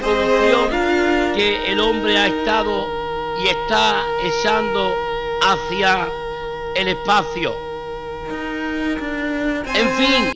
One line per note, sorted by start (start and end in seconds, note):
0.00 0.69 C4
0.00 0.69 G#4
0.00 0.70 C5
0.00 0.71 D#5
0.69 1.38 D4
0.69 1.39 F4
0.69 9.66 A#4
0.69 1.39 F5
1.39 10.33 D#4
1.39 2.78 D#4
1.39 9.66 G5
2.78 8.29 D#3
8.29 8.98 D#4
8.99 9.65 D4
9.65 10.33 C4
9.65 10.33 C5
9.65 10.33 G#5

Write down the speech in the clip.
polución que el hombre ha estado y está echando hacia el espacio. En fin,